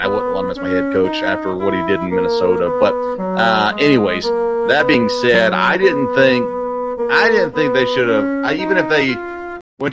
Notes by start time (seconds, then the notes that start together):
0.01 B3
0.55 C#4
1.02 D#4
1.59 E4
2.10 A#3
2.64 B3
3.17 F#3
3.68 G#3
4.22 A#3
4.77 B3
5.31 F#3
5.79 B3
6.97 A#3
7.52 B3
8.03 C#4
8.56 D#4
9.07 F4